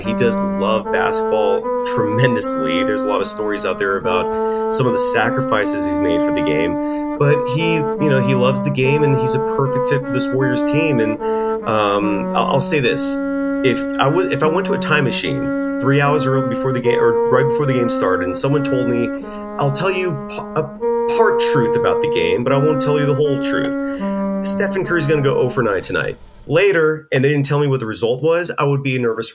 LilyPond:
\new Staff \with { instrumentName = "bassoon" } { \time 4/4 \tempo 4 = 75 g4 a4 b4 c'4 | gis4 a4 b8 c'8 d'4~ | d'4 b8 a8 g4 a4 | b8 cis'8 d'4 a8 gis8 fis4 |
cis'2 fis4 cis'4 | c'4 ais4 c'4 cis'4 | gis2 ais2 | c'4 cis'4 g4 gis4 | }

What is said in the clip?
He does love basketball tremendously. There's a lot of stories out there about some of the sacrifices he's made for the game, but he, you know, he loves the game and he's a perfect fit for this Warriors team. And um, I'll, say this: if I was, if I went to a time machine three hours early before the game or right before the game started, and someone told me, I'll tell you a part truth about the game, but I won't tell you the whole truth. Stephen Curry's going to go 0 for 9 tonight later and they didn't tell me what the result was, I would be a nervous